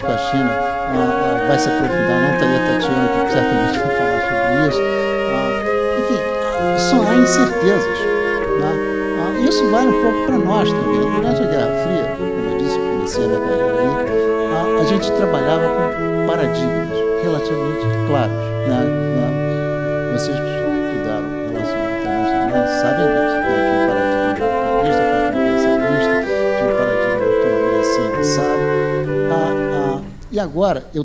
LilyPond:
<<
  \new Staff \with { instrumentName = "flute" } { \time 4/4 \tempo 4 = 64 f''4 fis''4 gis''4 fis''4 | f''4 dis''2 f''8 dis''8 | cis''2 c''4 cis''4 | e''4 a'4 b'4 cis''4 |
e''2 cis''4. d''8~ | d''2. e''8 fis''8 | g''2 f''4 e''4 | d''4 c''2 b'4 | }
  \new Staff \with { instrumentName = "horn" } { \time 4/4 cis''2 c''4 ais'4 | gis'8 cis''4. c''2 | ais'2 gis'2~ | gis'4 fis'4 e'2~ |
e'4 gis'4 a'2~ | a'1 | d''4 b'4 a'4 g'8 a'8 | b'2 a'4 g'4 | }
  \new Staff \with { instrumentName = "cello" } { \time 4/4 gis'4 cis'8 dis'8 f'8 dis'8 cis'8 dis'8 | f'4 ais'4 gis'4. fis'8 | f'4 dis'2 gis4 | cis'2 b4 a4 |
b4 e'2. | fis'2. e'4 | d'4 e'8 d'8 c'8 d'8 e'8 f'8 | g'8 f'8 e'4 fis'4 d'4 | }
  \new Staff \with { instrumentName = "tuba" } { \time 4/4 cis'4 ais4 f4 ais8 c'8 | cis'4 g4 gis4 f4 | ais8 gis8 g4 gis4 e8 dis8 | cis4 fis4 gis4 a4 |
gis4 e4 a4 a,4 | d2 d'4 cis'4 | b8 a8 g4 a8 b8 c'4 | g4 a4 d4 g4 | }
>>